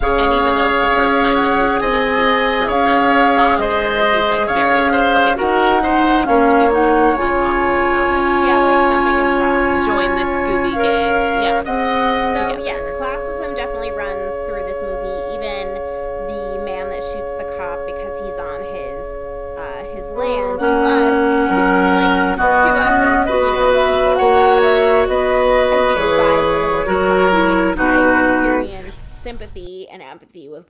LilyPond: <<
  \new Staff \with { instrumentName = "flute" } { \time 4/4 \tempo 4 = 67 f''4. fis''8 gis''4 f''4 | dis''4 f''4 fis''4 f''8 fis''8 | gis''1 | f''4 fis''4 f''2~ |
f''1~ | f''2. fis''4~ | fis''4 dis''4. e''8 fis''8 e''8 | dis''4 cis''2 b'4 | }
  \new Staff \with { instrumentName = "oboe" } { \time 4/4 cis''2 dis''4 cis''4 | c''4 cis''8 c''8 ais'8 c''8 cis''4~ | cis''1~ | cis''4 dis''4 cis''2~ |
cis''1~ | cis''1 | ais'4 fis'4 b'4 cis''4 | b'2 ais'4 fis'4 | }
  \new Staff \with { instrumentName = "clarinet" } { \time 4/4 gis'1~ | gis'2 fis'8 dis'8 cis'8 dis'8 | f'1 | ais'4 gis'2.~ |
gis'1~ | gis'2. cis'4~ | cis'4 b4 fis'2~ | fis'4 gis'4 fis'8 e'8 dis'4 | }
  \new Staff \with { instrumentName = "bassoon" } { \time 4/4 cis4 cis'4 c'4 cis'4 | gis4 cis'4 dis'4 ais4 | cis4 cis'2.~ | cis'4 c'4 cis'2~ |
cis'1~ | cis'2~ cis'8 b8 ais4 | fis4 b8 cis'8 b4 ais4 | b4 e4 fis4 b,4 | }
>>